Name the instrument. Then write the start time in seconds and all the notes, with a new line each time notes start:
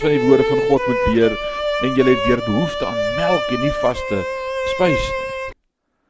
violin
0.00 A4
0.76 B4
1.21 D5
1.98 C#5
2.37 D5
3.93 C5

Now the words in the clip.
van die woorde van God moet leer en julle het weer behoefte aan melk en nie vaste spys nie.